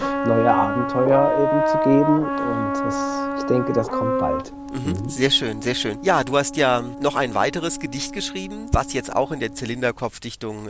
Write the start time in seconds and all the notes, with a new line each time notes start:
0.00 C#4
1.13 D#4
2.20 C#4
3.89 C4
4.43 C#4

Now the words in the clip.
neue Abenteuer eben zu geben. Und das, ich denke, das kommt bald. Mhm, mhm. Sehr schön, sehr schön. Ja, du hast ja noch ein weiteres Gedicht geschrieben, was jetzt auch in der Zylinderkopfdichtung